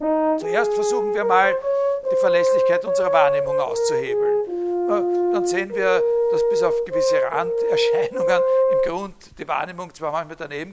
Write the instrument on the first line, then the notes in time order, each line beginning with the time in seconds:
horn
0.00 D#4
0.40 G#4
1.21 A#4
1.41 C5
1.61 C#5
2.03 C5
2.84 C#5
3.45 C5
3.67 A#4
4.05 G#4
4.47 F4
5.69 A#4
6.90 C5
7.31 A#4
8.10 C5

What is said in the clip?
Zuerst versuchen wir mal, die Verlässlichkeit unserer Wahrnehmung auszuhebeln. Dann sehen wir, dass bis auf gewisse Randerscheinungen im Grund die Wahrnehmung zwar manchmal daneben